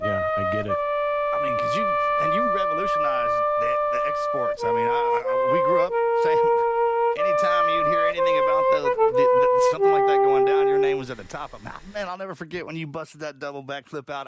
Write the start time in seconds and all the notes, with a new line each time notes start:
0.00 D#5
0.66 D5
4.57 A#4
5.23 C5
5.88 A#4
7.16 D5
8.16 C5
8.81 B4
8.95 A4
9.11 B4
9.75 G4